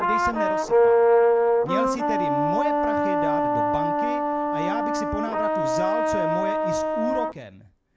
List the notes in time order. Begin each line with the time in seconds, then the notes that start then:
0.00 F4
0.34 D#4
0.68 A#3
1.66 C4
1.98 D4
5.32 D#4